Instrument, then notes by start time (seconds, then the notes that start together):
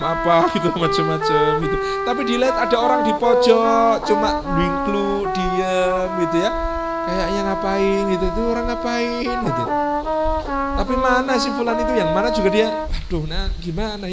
trombone
0.00 E4
0.81 G4
1.20 A4
1.61 G4
2.45 E4
2.80 D4
3.22 B3
3.60 C#4
4.05 D4
4.43 C#4
5.23 F#4
6.03 E4
9.25 F#4
9.46 E4
9.67 D4
10.04 D#4
10.46 C#4
10.85 C4
11.25 C#4
11.69 D#4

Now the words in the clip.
apa gitu macam-macam gitu. Tapi dilihat ada orang di pojok cuma dingklu diam gitu ya. Kayaknya ngapain gitu, itu orang ngapain gitu. Tapi mana si fulan itu yang mana juga dia, waduh nah gimana